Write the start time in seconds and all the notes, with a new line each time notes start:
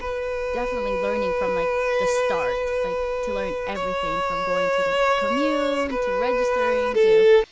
0.00 B4
3.75 C#5
5.90 B4
6.94 A4